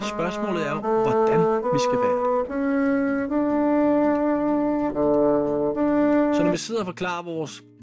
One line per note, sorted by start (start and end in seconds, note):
0.00 0.81 G#3
0.81 1.61 A3
1.61 2.43 B3
2.48 3.28 C#4
3.28 4.93 D4
4.93 5.73 D3
5.73 6.56 D4